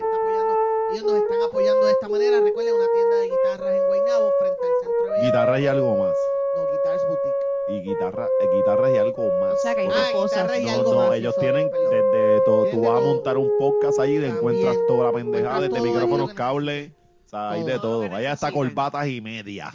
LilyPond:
\new Staff \with { instrumentName = "horn" } { \time 4/4 \tempo 4 = 118 a'2 gis'8 ais'8 c''4 | gis'4 ais'4. c''8 cis''4~ | cis''4 b'8 ais'8 dis''4 cis''4~ | cis''2.~ cis''8 ais'8 |
c''2 cis''2~ | cis''4 c''4 cis''4 c''4~ | c''4 ais'4 gis'2 | ais'2 gis'8 fis'8 f'4 | }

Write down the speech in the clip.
está apoyando. Ellos nos están apoyando de esta manera. Recuerden, una tienda de guitarras en Guaynabo frente al centro de Bellas Guitarra y algo más. No, Guitars Boutique. Y guitarra, eh, guitarras y algo más. O sea, que hay más Ah, cosas. y no, algo no, más, ellos sorry, tienen perdón. desde todo. Tienen Tú vas a montar un podcast ahí y También. encuentras toda la pendejada, desde allí micrófonos, cables, o sea, hay de Todo Vaya hasta corbatas y medias.